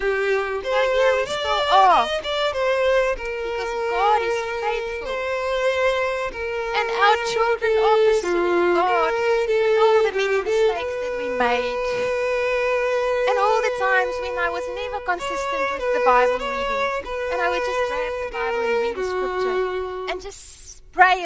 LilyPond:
\new Staff \with { instrumentName = "violin" } { \time 4/4 \tempo 4 = 95 g'4 c''4 d''4 dis''8 d''8 | c''4 ais'2. | c''2 ais'2 | a'4 f'4 ais'4 a'4 |
g'8 a'8 b'2.~ | b'1 | cis''4 b'4 cis''4 b'4~ | b'4 ais'4 fis'2 | }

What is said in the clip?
know, here we still are. Because God is faithful. And our children are pursuing God with all the many mistakes that we made. And all the times when I was never consistent with the Bible reading. And I would just grab the Bible and read a scripture and just pray